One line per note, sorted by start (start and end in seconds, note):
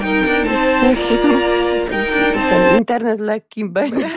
0.00 0.95 D#4
0.00 0.25 D#4
0.00 0.48 A#4
0.00 0.44 G5
0.26 0.46 D4
0.44 0.92 C4
0.44 0.93 C5
0.44 0.91 A5
0.93 1.87 A#3
0.93 1.88 F4
0.93 1.87 D5
0.93 1.87 A#5
1.89 2.12 D#4
1.89 2.79 D#4
1.89 2.37 A#4
1.89 2.33 G5
2.12 2.34 D4
2.33 2.79 C4
2.33 2.79 C5
2.33 2.79 A5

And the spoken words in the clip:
No nic, niech im ten internet lekkim będzie.